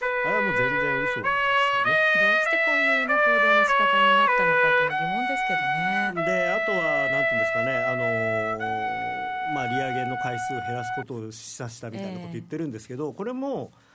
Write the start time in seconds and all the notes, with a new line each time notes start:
0.01 B4
1.23 C#5
1.85 D#5
2.45 E5
3.08 D5
3.67 C#5
4.27 B4
4.89 F#5
6.16 E5
8.59 F#5